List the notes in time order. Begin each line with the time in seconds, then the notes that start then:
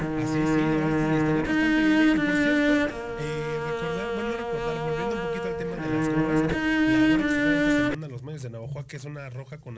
0.00 D#3
1.45 D#4
2.16 D4
2.89 A#3
5.77 D#3
6.52 D#4
7.19 D4